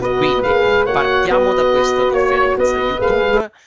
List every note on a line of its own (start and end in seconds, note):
0.00 0.43 B3
0.00 0.44 F#4
0.00 0.85 B4
0.00 0.42 D#5
0.42 0.64 A#3
0.42 0.86 G#4
0.42 0.85 F5
0.64 0.85 G#3
0.85 1.28 A#3
0.85 2.98 F#4
0.85 1.28 C#5
0.85 1.28 F#5
1.29 2.11 B3
1.29 2.14 B4
1.29 2.13 D#5
2.11 2.54 A#3
2.11 2.55 C#5
2.11 2.57 C#5
2.56 2.99 B3
2.56 3.41 B4
2.56 3.01 D#5
2.98 3.21 A#3
2.98 3.40 G#4
2.98 3.41 F5
3.21 3.41 G#3